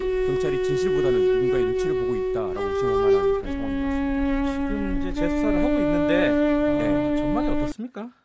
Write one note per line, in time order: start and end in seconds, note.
0.00 2.55 F#4
2.55 3.41 G4
3.45 5.15 C#4
5.15 7.72 D4